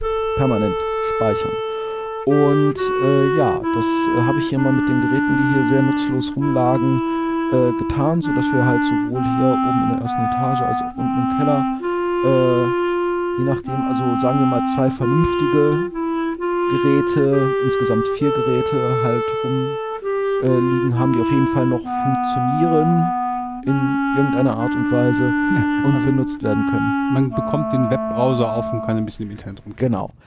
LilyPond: \new Staff \with { instrumentName = "clarinet" } { \time 4/4 \tempo 4 = 66 a'2~ a'8 g'8 fis'4 | e'4 d'2 e'4~ | e'4 d'4 c'4 b4 | c'4 f'2 c'4~ |
c'8 f'4 e'8 f'4 g'4 | a'2 g'8 f'8 e'4 | b2 cis'4 d'4~ | d'4 cis'4 a2 | }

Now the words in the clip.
permanent speichern. Und äh, ja, das äh, habe ich hier mal mit den Geräten, die hier sehr nutzlos rumlagen, äh, getan, so dass wir halt sowohl hier oben in der ersten Etage als auch unten im Keller äh, je nachdem, also sagen wir mal zwei vernünftige Geräte, insgesamt vier Geräte halt rumliegen äh, haben, die auf jeden Fall noch funktionieren in irgendeiner Art und Weise ja, und also benutzt werden können. Man bekommt den Webbrowser auf und kann ein bisschen im Internet rumgehen. Genau.